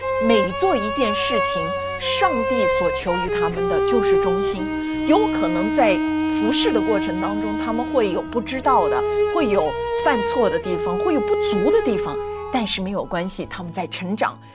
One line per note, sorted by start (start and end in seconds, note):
0.00 0.49 C5
0.49 2.00 C#5
2.00 3.02 C5
3.06 3.27 A#4
3.27 3.52 G#4
3.55 4.56 G4
4.56 8.63 D#4
8.64 9.65 G#4
9.65 10.62 A#4
10.62 12.66 G#4